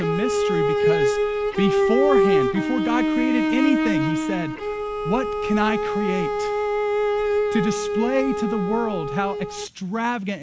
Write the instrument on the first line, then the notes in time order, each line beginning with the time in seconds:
violin
0.00 G#4
1.54 G4
2.54 D#4
4.58 G#4